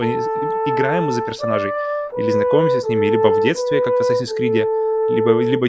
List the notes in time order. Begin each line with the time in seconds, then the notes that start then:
0.00 A4
1.39 D5
2.12 B4
2.83 A4
3.54 B4
4.27 A4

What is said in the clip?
они, играем мы за персонажей, или знакомимся с ними, либо в детстве, как в Assassin's Creed, либо, либо